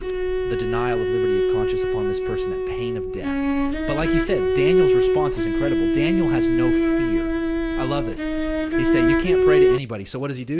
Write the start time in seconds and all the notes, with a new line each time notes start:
0.01 F#4
3.22 C#4
3.73 D#4
4.03 E4
4.26 F#4
5.36 E4
8.17 D#4
8.71 E4
9.24 F#4